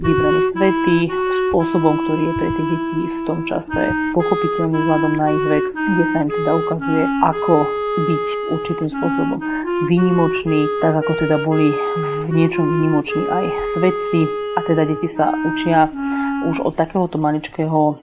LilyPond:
\new Staff \with { instrumentName = "clarinet" } { \time 4/4 \tempo 4 = 115 fis'4 e'4 fis'4 e'4~ | e'2. dis'4 | gis'4 e'4 fis'4 dis'4 | gis'4 cis'4 gis'2~ |
gis'4 cis'4 dis'8 f'8 fis'4 | gis'4 ais'4 gis'4. fis'8 | f'4 gis'2.~ | gis'4 dis'4. cis'4. | }